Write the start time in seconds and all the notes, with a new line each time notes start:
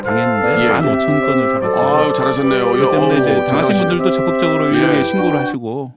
0.00 A3 C5 F5
0.06 A4
0.41 B3 D5
0.80 C4 G4 E5
1.21 C5
1.61 F#3 A4 D5
2.37 G3 G4 B4
2.77 C5
3.14 B3 D5 G5
3.96 C4 C5 E5
4.74 E4 B4 G5
5.16 D4 F#4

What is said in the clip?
당했는데 예, 15,000건을 예. 잡았어요. 아유 잘하셨네요. 그 때문에 이제 당하신 대단하시네. 분들도 적극적으로 예. 신고를 하시고